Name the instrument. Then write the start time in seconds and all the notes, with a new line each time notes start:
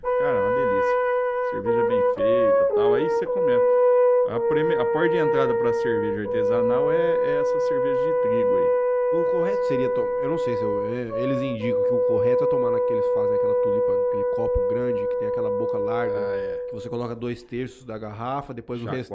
horn
0.03 B4
1.64 A#4
1.88 B4
2.16 C#5
2.70 G#4
2.97 A#4
3.25 B4
4.31 A#4
6.24 B4
11.08 C#5
11.60 B4